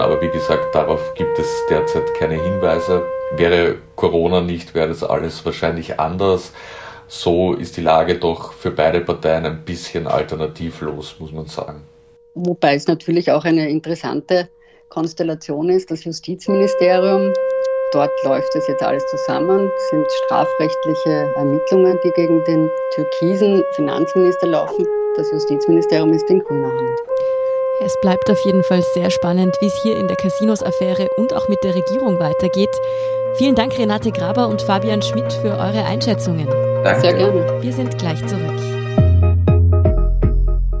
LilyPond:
\new Staff \with { instrumentName = "horn" } { \time 4/4 \tempo 4 = 51 c''4 ais'4 c''4 ais'4~ | ais'1~ | ais'1~ | ais'2 c''2~ |
c''1 | cis''4 gis'4. ais'8 c''4~ | c''4 cis''4 c''2~ | c''4 cis''2 c''4 | }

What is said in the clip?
Aber wie gesagt, darauf gibt es derzeit keine Hinweise. Wäre Corona nicht, wäre das alles wahrscheinlich anders. So ist die Lage doch für beide Parteien ein bisschen alternativlos, muss man sagen. Wobei es natürlich auch eine interessante Konstellation ist, das Justizministerium. Dort läuft es jetzt alles zusammen, es sind strafrechtliche Ermittlungen, die gegen den türkisen Finanzminister laufen das Justizministerium ist in grüner Hand. Es bleibt auf jeden Fall sehr spannend, wie es hier in der Casinos-Affäre und auch mit der Regierung weitergeht. Vielen Dank, Renate Graber und Fabian Schmidt, für eure Einschätzungen. Danke. Sehr gerne. Wir sind gleich zurück.